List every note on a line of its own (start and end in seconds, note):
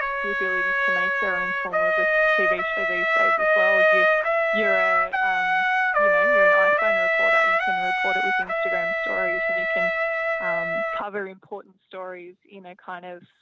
0.00 1.69 C#5
1.72 2.56 D#5
2.57 3.38 E5
3.38 4.23 D#5
4.24 5.08 E5
5.12 5.93 F#5
5.93 6.78 D5
6.78 7.59 E5
7.59 8.44 F#5
8.48 11.01 E5